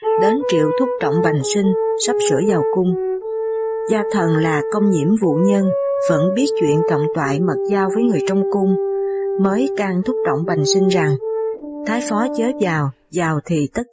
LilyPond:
\new Staff \with { instrumentName = "horn" } { \time 4/4 \tempo 4 = 150 a'4 b'4. a'4 gis'8 | a'4 gis'4 a'4 fis'4 | a'1~ | a'4 b'4 cis''2 |
a'2 g'2~ | g'1~ | g'4 a'4 g'2 | a'4 d'2. | }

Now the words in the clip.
đến triệu thúc trọng bành sinh sắp sửa vào cung. Gia thần là công nhiễm vụ nhân, vẫn biết chuyện trọng toại mật giao với người trong cung, mới can thúc trọng bành sinh rằng, thái phó chớ vào, vào thì tất